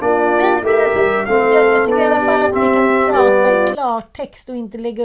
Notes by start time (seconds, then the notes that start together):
0.00 A#3 D4 F4 D5
0.62 A3 G4 A#4 E5
0.95 G3
1.25 A3 C4 A4 F5
1.85 B3 D4 D5
2.18 G4
2.51 C4 E5
3.12 G3 B3 D5
3.47 F4